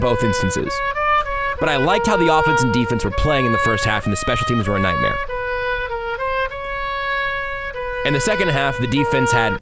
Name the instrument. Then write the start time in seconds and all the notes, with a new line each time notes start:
oboe
0.00 B4
0.65 C#5
0.94 D5
1.24 C#5
1.57 B4
1.88 A#4
3.10 C#5
4.02 D#5
4.64 C#5
5.28 B4
5.89 A#4
6.17 C5
6.49 C#5
7.74 B4
8.96 A#4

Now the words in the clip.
both instances. But I liked how the offense and defense were playing in the first half, and the special teams were a nightmare. And the second half, the defense had,